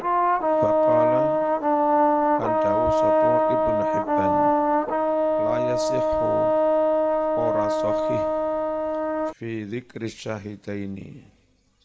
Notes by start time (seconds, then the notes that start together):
0.00 F4
0.40 D#4
1.60 D4
2.45 D#4
4.06 D4
4.89 D#4